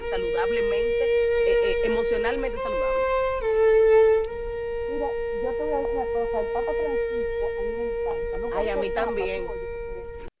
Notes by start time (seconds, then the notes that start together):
0.00 A#4
2.56 C5
3.41 A4
4.26 A#4